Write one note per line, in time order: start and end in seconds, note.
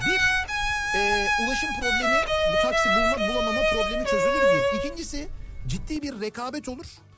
0.00 0.45 F#5
0.48 1.81 G#5
1.81 2.02 F#5
2.02 2.24 E5
2.27 2.71 D#5
2.72 3.16 E5
3.17 4.05 D#5
4.05 4.94 C#5